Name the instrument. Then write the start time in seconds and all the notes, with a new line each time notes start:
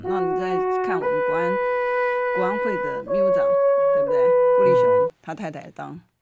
horn
0.03 F#4
1.01 B4
3.06 C#5
4.07 B4